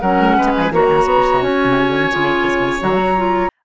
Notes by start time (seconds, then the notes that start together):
0.00 F#3 C#4 A#4 F#5
0.37 G#3 B4
0.55 G#5
0.71 A#3 F#4 C#5 A#5
1.05 B3
1.41 C#4 G#5
2.10 C#3 F4
2.79 F#3 F#4 A#5
3.17 F4